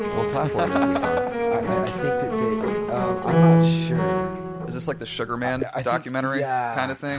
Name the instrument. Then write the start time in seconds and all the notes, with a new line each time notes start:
double bass
0.00 G#3
0.68 C#4
1.01 B3
1.31 A#3
1.65 F#3
1.98 B3
2.30 A3
2.65 G#3
2.97 F#3
3.31 E3
3.96 F#3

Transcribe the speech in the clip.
What platform is this on? I, I I think that they. Um, I'm not sure. Is this like the Sugar Man I- I think- documentary yeah, kind of thing?